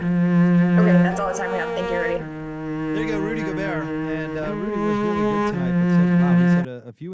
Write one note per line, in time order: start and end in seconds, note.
0.00 1.11 F3
1.11 2.19 A#3
2.19 4.41 D#3
4.45 5.53 G#3
5.53 6.64 F3